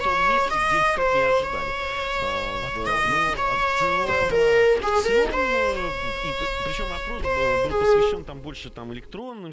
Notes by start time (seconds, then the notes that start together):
0.00 C#5
0.49 D#5
0.97 C5
1.43 C#5
2.85 D#5
3.37 C#5
4.07 C5
4.30 A#4
4.82 G#4
5.04 A#4
5.32 C5
5.75 C#5
7.23 C5
7.69 G#4